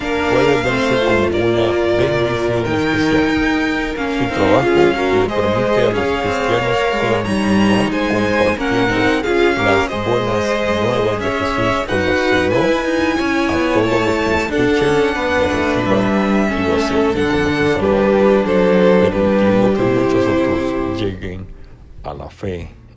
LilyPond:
<<
  \new Staff \with { instrumentName = "violin" } { \time 4/4 \tempo 4 = 91 f''2 d''2 | g''2 f''2 | dis''4 f''2 ais''4 | gis''4 fis''4 f''4 dis''4~ |
dis''4 e''4 fis''4 gis''4~ | gis''4 a''4 fis''2 | e''2 fis''4 b'4 | c''4 b'4 c''2 | }
  \new Staff \with { instrumentName = "violin" } { \time 4/4 ais'4 c''4 ais'2~ | ais'2. gis'8 ais'8 | c''4 cis''2. | c''4 ais'4 gis'8 ais'8 c''4~ |
c''4 cis''4 b'2 | cis''2 a'4 b'4~ | b'4 a'2 g'4 | a'4 g'2. | }
  \new Staff \with { instrumentName = "viola" } { \time 4/4 d'4 c'8 f'2~ f'8 | dis'2 cis'8 dis'8 f'8 fis'8 | gis'2 ais'4 dis'4~ | dis'4 cis'8 dis'8 f'8 g'8 gis'4~ |
gis'2 fis'4 e'4~ | e'2 d'2~ | d'4 cis'4 d'2~ | d'2 e'2 | }
  \new Staff \with { instrumentName = "cello" } { \time 4/4 ais4 a4 ais4 ais,4 | dis4 dis'4 ais8 c'8 cis'4 | gis4 cis'8 c'8 ais8 gis8 g4 | gis4 ais8 c'8 cis'4 gis4~ |
gis4 cis'4 dis'4 e'8 dis'8 | cis'8 b8 a4 d'8 cis'8 b8 a8 | g4 a4 d4 g4 | fis4 g4 c2 | }
>>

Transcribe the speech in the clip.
puede verse como una bendición especial. Su trabajo le permite a los cristianos continuar compartiendo las buenas nuevas de Jesús como Señor a todos los que le escuchen, le reciban y lo acepten como su Salvador permitiendo que muchos otros lleguen a la fe